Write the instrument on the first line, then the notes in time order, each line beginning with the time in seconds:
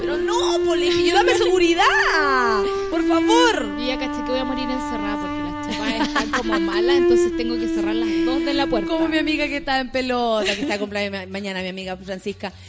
viola
0.00 F4
1.77 G4
2.92 E4
3.51 D4
6.43 E4
6.73 F4
7.31 E4